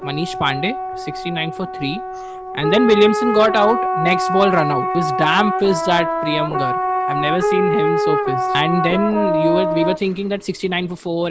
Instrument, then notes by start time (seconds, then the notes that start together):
trombone
0.00 F#4
2.61 G#4
3.47 F#4
5.64 E4
6.53 F#4
7.39 G#4
8.25 F#4
8.91 E4
9.12 D#4